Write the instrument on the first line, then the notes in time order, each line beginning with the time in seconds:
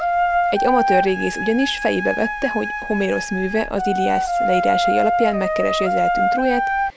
flute
0.00 F5
0.55 G5
1.05 G#5
3.75 F#5
4.26 F5
5.32 D#5
5.85 F5
6.36 G5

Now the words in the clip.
Egy amatőr régész ugyanis fejébe vette, hogy Homérosz műve az Iliász leírásai alapján megkeresi az eltűnt tróját,